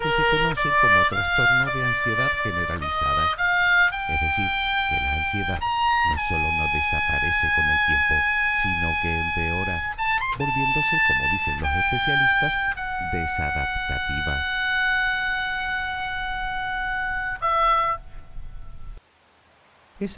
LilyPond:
\new Staff \with { instrumentName = "oboe" } { \time 4/4 \tempo 4 = 107 ais'4 d''4 f''4 d''4~ | d''4 dis''4 f''4 g''4~ | g''2 ais''4 gis''4~ | gis''1~ |
gis''4.~ gis''16 a''8 c'''16 a''4.~ | a''8. g''2 fis''4~ fis''16~ | fis''1~ | fis''2. e''4 | }